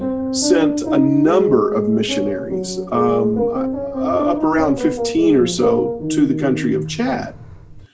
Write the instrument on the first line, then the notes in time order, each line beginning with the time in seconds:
tuba
0.00 C4
0.41 D4
0.86 D#4
1.26 G#3
2.08 C#4
2.50 F#3
2.92 G#3
3.36 A#3
3.54 C4
3.73 C#4
3.94 C4
4.16 D4
4.36 D#4
4.58 C#4
4.77 B3
4.97 A#3
5.16 G#3
5.37 F3
5.60 A#3
5.99 D#3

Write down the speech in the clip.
sent a number of missionaries, um, uh, up around 15 or so, to the country of Chad.